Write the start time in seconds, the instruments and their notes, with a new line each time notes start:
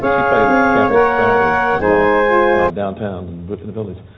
0.00 tuba C#4, saxophone G#4, flute C#5, clarinet F5
0.47 tuba C4
0.88 tuba A#3, saxophone A#4, clarinet F#5
1.78 tuba G#3, saxophone D#4, flute C5, clarinet G#5
2.26 saxophone F4